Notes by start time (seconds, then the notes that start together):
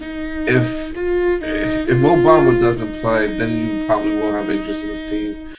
0.00 D#4
0.95 F4
1.41 D#4
1.86 F4
2.76 D#4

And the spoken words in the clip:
if if Mo Bamba doesn't play, then you probably will have interest in this team,